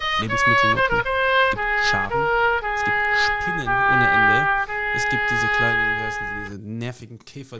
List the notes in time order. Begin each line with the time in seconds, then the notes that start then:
0.00 D#5
0.28 C#5
0.76 C5
0.89 A#4
1.05 C5
1.56 G#4
2.10 A#4
2.62 G#4
3.65 G4
4.67 G#4